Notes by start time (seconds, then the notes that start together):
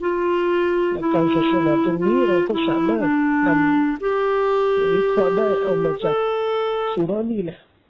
0.00 F4
0.99 E4
1.98 F4
2.50 E4
2.98 D4
4.00 G4
5.99 A4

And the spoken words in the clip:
และการศาสนาตรงนี้เราก็สามารถนำวิเคราะห์ได้เอามาจากสุรานี่แหละ